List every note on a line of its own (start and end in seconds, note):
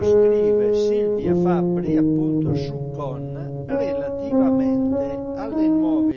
0.00 1.22 G#3
1.24 1.84 F3
1.84 2.45 D#3
2.47 3.69 C#3
3.69 4.30 C#4
4.30 4.90 C4
4.90 5.51 C#4
5.51 6.11 D#4